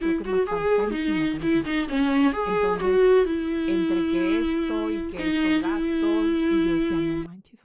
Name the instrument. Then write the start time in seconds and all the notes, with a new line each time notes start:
viola
0.01 E4
0.24 F#4
0.47 G#4
0.91 D#4
1.42 E4
1.64 D#4
1.88 C#4
2.32 G#4
2.80 F#4
3.25 E4
5.18 D#4
5.61 E4